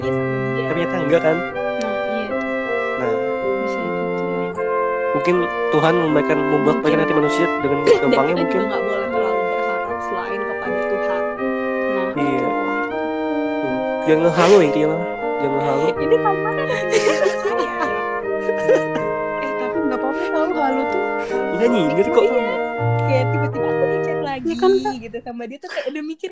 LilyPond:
<<
  \new Staff \with { instrumentName = "trumpet" } { \time 4/4 \tempo 4 = 79 e''4. f''8 g''4 e''4 | f''2 c''4 d''4 | c''4 d''8 e''8 f''4 e''4 | f''4 d''2 dis''4 |
f''4 g''2 f''4~ | f''4 dis''2 d''4 | dis''4 c''4 ais'4 f''4 | fis''8 f''2~ f''8 dis''4 | }
  \new Staff \with { instrumentName = "horn" } { \time 4/4 c''2 d''4 c''4~ | c''4 a'4 c''4 ais'4 | g'4 a'4 ais'4 c''4~ | c''4 ais'4 d''4 c''4 |
ais'2 c''2 | ais'2 c''4 ais'4~ | ais'4. gis'4 g'8 ais'4~ | ais'8 c''8 ais'4. gis'8 g'4 | }
  \new Staff \with { instrumentName = "trombone" } { \time 4/4 g'1 | c'2 f'2 | e'4 f'4. g'8 a'8 g'8 | f'4. g'8 gis'4 g'4 |
f'4 dis'2. | d'4 g'4 gis'4 f'4 | dis'2. d'4 | dis'2 d'4 ais4 | }
  \new Staff \with { instrumentName = "tuba" } { \time 4/4 c4 c'4 b4 c'8 ais8 | a8 g8 f4 a4 ais4 | c'4 d'4 cis'4 c'8 ais8 | a4 ais4 b4 c'4 |
d'4 dis'8 d'8 c'8 ais8 gis4 | ais4 dis4 gis4 ais8 gis8 | g8 dis8 gis4 dis'4 ais8 gis8 | g8 gis8 ais4 ais,4 dis4 | }
>>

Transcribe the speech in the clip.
nih sama dia. Tapi ternyata enggak kan? Nah iya tuh, nah. Bisa gitu ya. Mungkin Tuhan memberikan membuat Mungkin hati lah manusia dengan dan gampangnya kita mungkin. juga nggak boleh Iya. terlalu berharap selain kepada Tuhan. Nah, Iya. itu. tuh jangan ngehalu intinya lah jangan ngehalu. Ini kalimatnya ada menjadi saya ya. Eh tapi nggak apa-apa tahu halu tuh halu Nggak tuh nyindir kok. tau nggak? kayak tiba-tiba aku di chat lagi Ya kan, gitu sama dia tuh kayak udah mikir